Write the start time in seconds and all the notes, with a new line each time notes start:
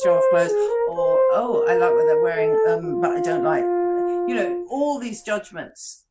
0.00 C5
0.46 G#4
0.68 A#4
0.95 C5
1.44 A#4
2.34 A4
2.82 F4